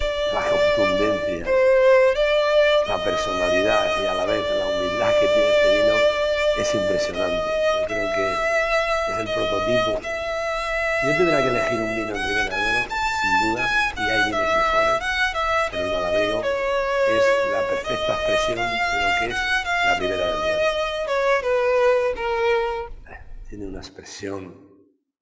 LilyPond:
\new Staff \with { instrumentName = "violin" } { \time 4/4 \tempo 4 = 84 d''2 c''4 d''4 | dis''2 d''2~ | d''2 dis''4 e''4~ | e''4 dis''4 e''2~ |
e''4 fis''8 gis''8 a''4 gis''8 fis''8 | e''4 fis''8 e''8 dis''4 cis''4~ | cis''4 dis''4 f''4 fis''8 f''8 | dis''4. cis''8 b'4 ais'4 | }